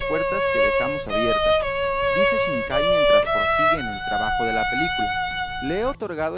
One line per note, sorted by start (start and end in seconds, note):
0.00 1.06 C#5
1.09 1.62 D#5
1.62 2.70 C#5
2.71 3.25 D5
3.25 3.77 E5
3.77 5.93 F#5